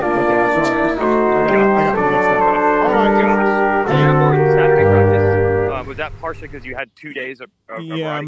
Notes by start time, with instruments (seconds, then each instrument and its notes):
0.00 double bass A#3, trombone D4, flute F4, trumpet D5
0.53 flute E4
0.94 double bass A3, trombone D#4, flute F#4
1.02 trumpet C5
1.46 double bass G3, flute G4
1.94 double bass F#3, trombone D4, flute A4, trumpet D5
2.40 trumpet C5
2.89 double bass G3, trumpet A#4
3.37 flute G4
3.83 double bass D3, trombone C4, flute F#4, trumpet A4
4.31 trombone A#3, trumpet G4
4.77 double bass G2
4.84 flute D4